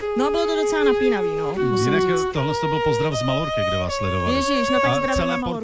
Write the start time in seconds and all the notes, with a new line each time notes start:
0.00 G#4
1.55 F#4
2.34 A#4
3.11 D#5
3.88 C#5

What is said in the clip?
No a bylo to docela napínavý, no, musím Jinak říct. tohle to byl pozdrav z Malorky, kde vás sledovali. Ježíš, no tak a zdravím celé na Malorku.